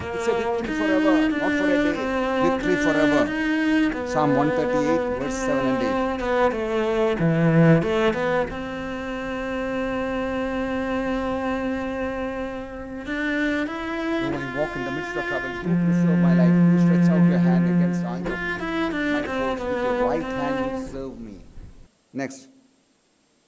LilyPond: \new Staff \with { instrumentName = "cello" } { \time 4/4 \tempo 4 = 92 ais4 dis'4 d'4 c'4 | d'4 dis'4 b2 | c'4. b8 a4 e4 | a8 b8 c'2.~ |
c'1 | d'4 e'4 f'2 | f1 | f'8 e'8 d'8 c'8 b4 c'4 | }